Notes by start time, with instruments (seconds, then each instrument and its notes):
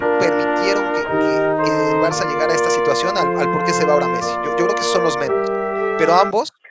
0.00 tuba A#3, trombone D4, horn F4, trumpet A#4
1.05 tuba D#3, trombone D#4, horn G4
1.57 horn A4, trumpet C5
2.09 tuba A#3, trombone F4, horn A#4, trumpet D5
3.15 tuba F3, horn A4, trumpet C5
4.20 tuba A#3, horn A#4, trumpet D5
5.25 tuba G3, trombone G4, trumpet E5
5.78 horn A4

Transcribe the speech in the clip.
permitieron que, que, que, el Barça llegara a esta situación, al, por qué se va ahora Messi. Yo, yo creo que esos son los menos. Pero ambos...